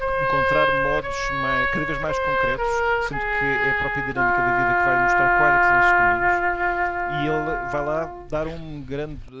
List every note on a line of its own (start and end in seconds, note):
0.00 1.02 C5
1.02 2.05 C#5
2.07 2.57 C5
2.57 3.09 A#4
3.12 4.14 G#4
4.14 8.28 F4